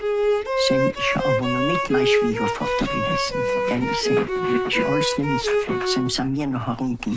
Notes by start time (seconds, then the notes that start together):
0.00 G#4
0.45 C5
0.94 C#5
1.18 C5
1.42 C#5
1.89 G#4
2.33 A#4
2.60 B4
2.84 C#5
3.30 B4
3.80 A#4
4.03 G#4
4.28 F#4
4.72 B4
5.22 A#4
5.43 G#4
5.68 F#4